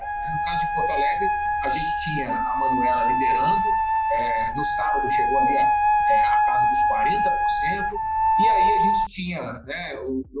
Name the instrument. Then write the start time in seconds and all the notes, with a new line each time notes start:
flute
0.00 G#5
2.27 A5
4.51 G#5
7.93 A5